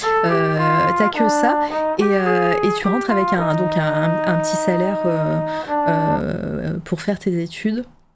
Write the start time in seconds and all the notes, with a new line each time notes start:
0.02 A4
0.29 G4
0.58 F4
1.14 D4
1.70 D#4
2.00 G4
2.25 G#4
2.84 G4
3.09 F4
3.39 D#4
5.66 D4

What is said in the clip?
Euh, t'as que ça. Et, et, tu rentres avec un, donc un, petit salaire pour faire tes études.